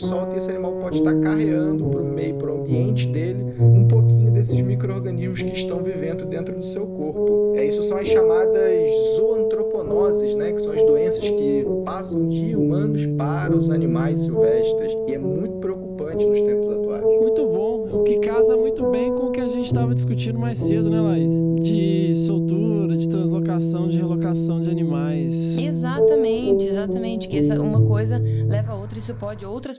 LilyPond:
\new Staff \with { instrumentName = "tuba" } { \time 4/4 \tempo 4 = 67 fis4 dis4 cis4 b,4 | ais,4 b,4 fis2 | gis4 a2 gis4 | a8 gis8 fis8 e8 d4 e4 |
a4 fis4 gis4 a4 | gis8 a8 b4 b,4 e4~ | e1~ | e4 a8 g8 fis8 d8 a,4 | }